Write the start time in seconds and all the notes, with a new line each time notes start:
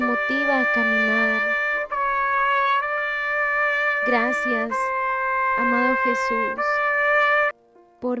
0.00 D5
1.90 C#5
2.81 D5
4.70 C5
6.57 D5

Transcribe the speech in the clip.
motiva a caminar. Gracias, amado Jesús, por